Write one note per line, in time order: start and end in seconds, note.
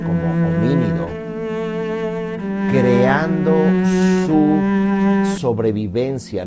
0.00 1.07 E3
1.07 2.38 A3
2.38 3.19 G3
3.21 4.29 F#3
4.30 5.37 G3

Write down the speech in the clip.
como homínido creando su sobrevivencia,